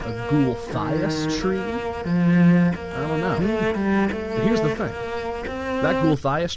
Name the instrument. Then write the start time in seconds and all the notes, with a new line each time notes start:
cello
0.00 A#3
0.72 D#3
1.39 A#3
2.05 F3
2.75 A#3
3.42 A3
3.74 G3
4.12 A3
4.76 A#3
5.46 C4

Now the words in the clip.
A gulthias tree? I don't know. But here's the thing. That gulthias